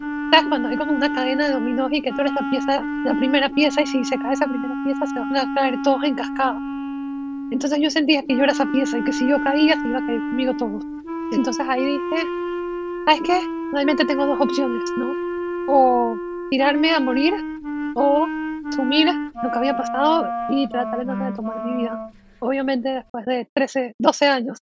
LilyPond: \new Staff \with { instrumentName = "clarinet" } { \time 4/4 \tempo 4 = 87 d'2. cis'4 | d'4 cis'2.~ | cis'1 | d'1 |
e'4 f'2 e'4 | f'1 | dis'4. d'8 dis'4 d'4 | ais2 a8 g8 a4 | }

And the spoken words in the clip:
¿Sabes? Cuando hay como una cadena de dominó y que tú eres la pieza, la primera pieza, y si se cae esa primera pieza, se van a caer todos en cascada. Entonces yo sentía que yo era esa pieza y que si yo caía, se iba a caer conmigo todos. Entonces ahí dije, ¿sabes qué? Realmente tengo dos opciones, ¿no? O tirarme a morir o asumir lo que había pasado y tratar de tomar mi vida. Obviamente después de 13, 12 años,